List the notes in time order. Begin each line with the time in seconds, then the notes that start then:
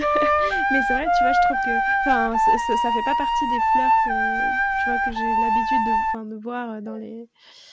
0.00 D5
0.50 G5
1.04 F5
1.52 G5
2.32 A5
2.56 A#5
3.59 A5
4.08 G5
5.14 A5